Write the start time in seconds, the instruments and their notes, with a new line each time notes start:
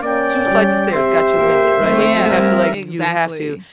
0.00 double bass A#3, horn C#4, trumpet D5, clarinet G5
0.48 double bass G3
0.89 double bass C4, horn G4, trumpet C5, clarinet E5
1.38 double bass A#3
1.82 double bass A3, horn C4
2.28 double bass G3, trumpet A#4